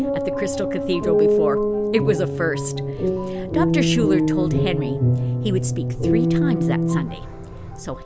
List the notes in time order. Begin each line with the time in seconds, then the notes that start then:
0.00 C#4
1.01 G#3
1.98 C#3
3.00 F#3
3.50 E3
4.00 D#3
4.51 C#3
5.00 B2
6.02 E3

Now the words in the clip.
at the Crystal Cathedral before. It was a first. Dr. Schuller told Henri he would speak three times that Sunday, so